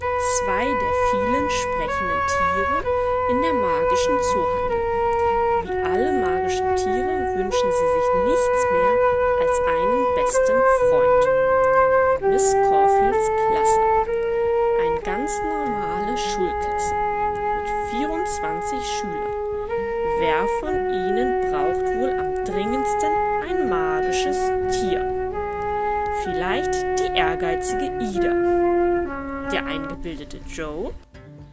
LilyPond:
\new Staff \with { instrumentName = "flute" } { \time 4/4 \tempo 4 = 64 b'2 cis''4 b'4~ | b'4 ais'4 fis'2 | b'2. c''8 b'8 | c''4 g'4 a'4 ais'4 |
gis'1~ | gis'4 ais'4 fis'2 | gis'4 fis'2 gis'4 | fis'2 f'4 cis'4 | }